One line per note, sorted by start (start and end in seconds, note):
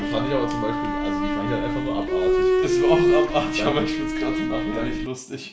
0.00 2.07 D4
2.07 2.66 F#4
2.66 3.26 F4
3.29 5.06 D#4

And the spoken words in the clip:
die fand ich aber zum Beispiel, also die fand ich halt einfach nur abartig. es war auch abartig, Dann- aber ich find's gerade im Nachhinein dann- nicht lustig.